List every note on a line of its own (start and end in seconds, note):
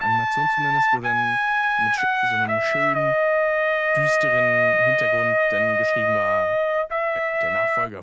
0.00 0.98 A5
1.03 1.97 G#5
1.97 2.46 F#5
2.47 2.94 E5
2.94 6.88 D#5
6.90 7.88 E5